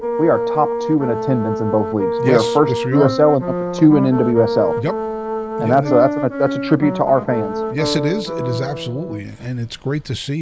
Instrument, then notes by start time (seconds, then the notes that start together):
bassoon
0.00 A#3
0.98 A3
1.97 A#3
2.89 C4
3.39 F3
3.88 G3
4.10 A3
4.33 A#3
4.84 A3
5.83 D4
6.28 C#4
6.80 F#3
7.04 G#3
7.25 A3
7.76 D3
8.23 E3